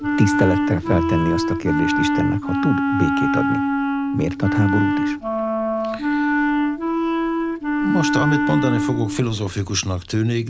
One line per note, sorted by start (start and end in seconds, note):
0.00 0.80 D4
0.82 1.61 E4
1.61 2.40 D4
2.40 4.39 C#4
4.39 5.19 D4
5.19 5.99 A3
5.99 6.77 D4
6.77 7.57 E4
7.60 9.20 D4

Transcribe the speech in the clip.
tisztelettel feltenni azt a kérdést Istennek, ha tud békét adni. Miért ad háborút is? Most, amit mondani fogok, filozófikusnak tűnik,